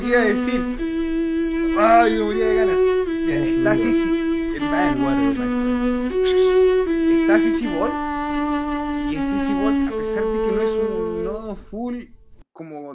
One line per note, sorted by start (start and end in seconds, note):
0.00 0.76 B3
0.78 2.30 E4
2.31 3.06 F#4
3.06 4.58 E4
4.59 4.96 D4
4.96 5.34 C#4
5.35 6.10 B3
6.10 6.86 F#4
6.86 7.62 E4
7.62 9.14 D4
9.14 9.89 C#4
9.89 11.41 A3